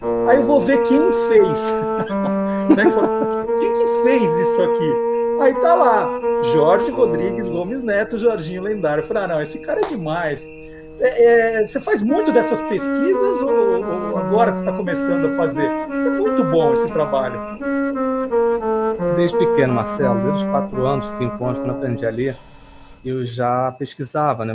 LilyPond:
\new Staff \with { instrumentName = "bassoon" } { \time 4/4 \tempo 4 = 87 ais,4 ais4 a4 g4 | a4 ais2. | b4 ais4 ais,4 dis4~ | dis1~ |
dis4. dis'4 cis'8 b8 ais8 | gis8 fis4 cis'4 dis'8 cis'8 c'8 | ais8 gis4 cis'8 c'8 ais8 a8 f8 | ais8 gis8 g4 gis4 cis4 | }